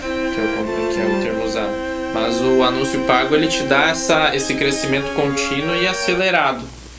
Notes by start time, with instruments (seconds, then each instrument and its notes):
0.00 cello C4, viola E4, violin C5 G5
0.34 cello A#3
0.64 cello A3, viola F4, violin A5
0.95 cello G3
1.27 cello C4, viola E4, violin G5
4.35 viola D#4, violin D#5 G#5
4.97 cello C#4, viola G#4, violin C#5
5.29 violin F5
5.59 cello A#3, viola A#4, violin G5